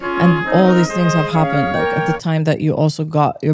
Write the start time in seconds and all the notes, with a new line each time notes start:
0.00 C#4 F4 G#4 C#5
0.44 C4 D#4 D#5
0.65 A#4
0.87 G#3 G#4 C5
1.31 C#4 C#5 F5
1.73 A#3 A#4 G5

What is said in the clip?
and all these things have happened like at the time that you also got your